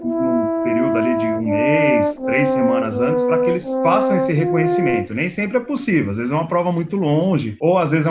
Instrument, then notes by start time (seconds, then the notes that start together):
horn
0.00 E4
1.43 D4
2.16 C4
2.88 B3
3.62 C4
4.35 F4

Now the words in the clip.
Num período ali de um mês, três semanas antes, para que eles façam esse reconhecimento. Nem sempre é possível, às vezes é uma prova muito longe, ou às vezes é